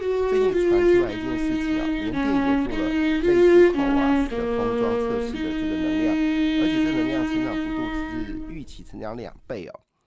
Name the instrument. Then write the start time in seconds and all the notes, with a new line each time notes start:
viola
0.00 F#4
0.53 F4
1.08 D#4
2.13 C#4
2.71 D#4
3.22 F4
3.74 C#4
4.31 A#3
5.34 D#4